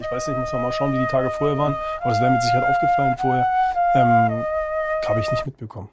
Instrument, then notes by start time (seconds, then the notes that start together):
flute
0.00 D#5
1.99 F5
3.15 F#5
3.73 F5
4.28 D#5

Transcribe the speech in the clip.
Ich weiß nicht, muss man mal schauen, wie die Tage vorher waren, aber das wäre mit Sicherheit aufgefallen vorher. Ähm, habe ich nicht mitbekommen.